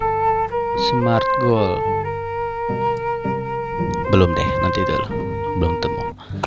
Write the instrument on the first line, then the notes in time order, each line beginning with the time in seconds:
flute
0.00 A4
0.50 A#4
1.00 C5
1.54 A4
2.03 A#4
4.04 C5
5.09 A#4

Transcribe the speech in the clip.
Smart goal. Belum deh nanti dulu. Belum temu.